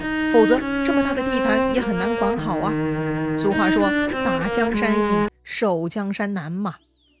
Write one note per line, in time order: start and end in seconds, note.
0.00 0.59 D#4
0.60 1.17 C#4
1.17 1.75 C4
1.79 2.37 A#3
2.37 3.51 D#3
3.51 3.80 D#4
3.80 4.09 D4
4.12 4.41 C4
4.41 4.71 A#3
4.72 5.28 G#3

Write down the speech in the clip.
否则这么大的地盘也很难管好啊。俗话说。打江山易，守江山难嘛。